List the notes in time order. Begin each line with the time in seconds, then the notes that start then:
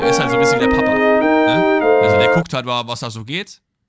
0.00 A#3 C#4 A#4 G5
0.29 F5
0.59 C4 D#4 D#5
0.90 G#4
1.20 D#4 A#4 G5
1.53 G4
1.80 A3 C5 F5